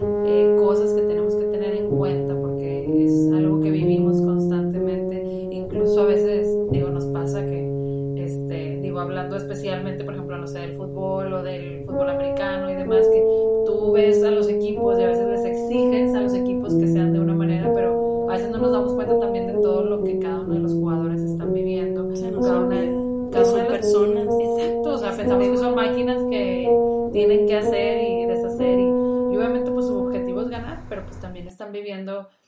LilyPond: \new Staff \with { instrumentName = "tuba" } { \time 4/4 \tempo 4 = 63 gis2 cis4 dis4 | f4 fis4 gis4 cis4~ | cis1~ | cis8 cis'4 a4 gis4 ais8~ |
ais8 b4 e4 ais4 b8 | ais8 gis8 fis8 e4 fis4 b8~ | b8 ais8 gis8 ais4 b4. | ais8 gis8 ais4 b2 | }